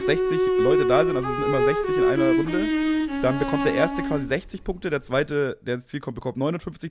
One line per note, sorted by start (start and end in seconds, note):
0.00 1.23 F#4
1.23 1.83 G#4
1.83 2.14 F#4
2.15 2.45 E4
2.47 3.07 D#4
3.07 4.31 C#4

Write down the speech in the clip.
60 Leute da sind, also es sind immer 60 in einer Runde, dann bekommt der erste quasi 60 Punkte, der zweite, der ins Ziel kommt, bekommt 59